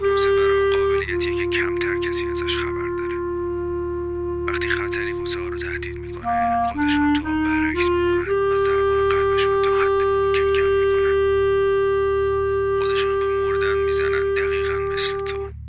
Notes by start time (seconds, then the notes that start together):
0.00 G4
1.03 F4
6.21 A#3
6.74 D4
7.21 D#4
7.72 F4
8.25 G4